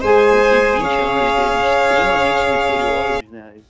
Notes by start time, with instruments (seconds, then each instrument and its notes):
0.00 tuba G#3, saxophone G#4, violin C5 G#5
0.79 tuba C#4, violin C#5 F5